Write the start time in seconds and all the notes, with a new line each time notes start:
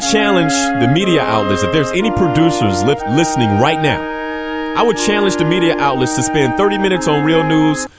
0.00 C#4 G#4 F5
0.98 C4 G#4 C5 D#5
1.95 D4 F4 A#4 F5
2.96 D#4 G5
3.97 G#5
4.92 D4 F4
5.88 D#4 G5
6.91 C4 G#4 G#5